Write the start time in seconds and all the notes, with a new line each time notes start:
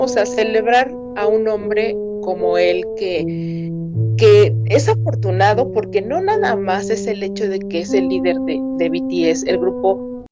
0.00 B3
1.18 A3
1.61 G#3
2.38 A3
3.16 E3
3.94 A2
5.52 F#3
6.30 G3
7.87 C4
9.47 B3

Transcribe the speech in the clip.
O sea, celebrar a un hombre como él que, que es afortunado porque no nada más es el hecho de que es el líder de, de BTS, el grupo